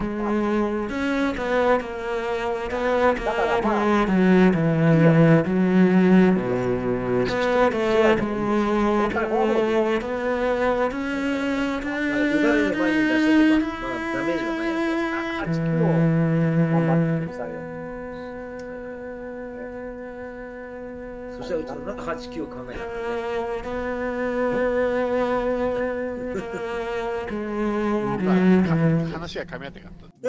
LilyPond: \new Staff \with { instrumentName = "cello" } { \time 4/4 \tempo 4 = 66 gis4 cis'8 b8 ais4 b8 ais8 | gis8 fis8 e4 fis4 b,4 | b8 a8 gis4 a4 b4 | cis'4 d'4 dis'4 e'4~ |
e'4 e2 b4~ | b1~ | b4 ais4 b2~ | b4 ais4 gis4 fis8 e8 | }